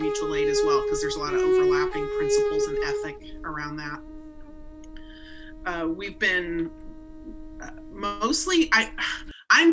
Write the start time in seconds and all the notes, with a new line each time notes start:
0.00 G#4
1.27 F#4
1.91 G#4
3.16 D#4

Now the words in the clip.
mutual aid as well, because there's a lot of overlapping principles and ethic around that. Uh, we've been mostly, I, I'm